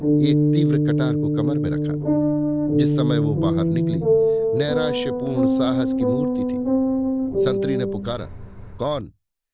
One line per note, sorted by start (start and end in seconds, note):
0.00 2.00 D3
2.04 2.68 D4
2.68 3.34 D3
3.36 4.01 E3
4.01 4.67 A3
4.68 5.34 B3
5.34 5.99 C4
5.99 6.65 B3
6.65 7.31 C4
7.33 8.00 G3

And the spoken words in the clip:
एक तीव्र कटार को कमर में रखा। जिस समय वो बाहर निकली, नैराश्यपूर्ण साहस की मूर्ति थी। संतरी ने पुकारा, कौन?